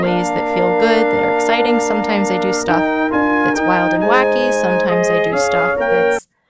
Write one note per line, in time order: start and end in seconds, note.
0.00 2.65 A#3
0.00 2.67 D4
0.00 3.98 A#4
0.00 2.67 F5
2.66 3.11 D#4
2.66 3.10 D#4
2.66 3.11 G5
3.10 3.56 D4
3.10 3.54 F4
3.10 3.55 G#5
3.55 4.88 D#4
3.55 4.00 D#4
3.55 3.99 G5
4.00 5.32 G#3
4.00 5.31 C5
4.00 4.88 G#5
4.88 5.76 G#4
4.88 5.32 D#5
5.31 5.76 C#4
5.31 6.19 C#5
5.31 5.76 F5
5.76 6.19 A#3
5.76 6.19 A#4
5.76 6.19 G5